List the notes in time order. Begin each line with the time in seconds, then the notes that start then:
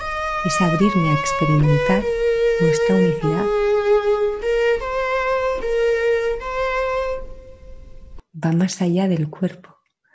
0.00 D#5
0.80 C#5
1.62 B4
2.01 A#4
3.20 G#4
4.41 A#4
4.80 C5
5.61 A#4
6.39 C5